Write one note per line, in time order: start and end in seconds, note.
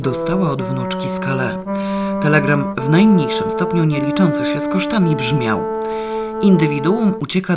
0.00 0.56 E3
0.56 1.65 F#3
1.65 2.76 G3
2.76 3.87 A3
3.88 4.99 D4
4.99 7.21 A3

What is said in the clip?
dostała od wnuczki Calais. Telegram w najmniejszym stopniu nie liczący się z kosztami brzmiał: Indywiduum ucieka